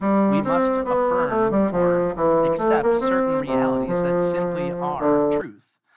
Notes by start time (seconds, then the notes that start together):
0.00 G3
0.43 C4
0.84 B3
1.29 A3
1.50 G3
1.71 F3
2.15 E3
2.57 A3
2.82 A#3
3.00 C4
3.46 C3
3.87 F3
4.99 D3